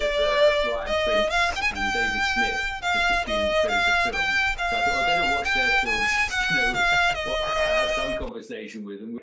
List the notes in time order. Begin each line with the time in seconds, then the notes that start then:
0.00 D5
0.86 D#5
1.29 F5
1.55 G5
1.61 G#5
1.75 G5
2.81 F5
3.27 D#5
3.68 F5
4.12 G5
4.58 F5
5.44 G5
5.85 G#5
6.30 F#5
6.74 F5
7.14 D#5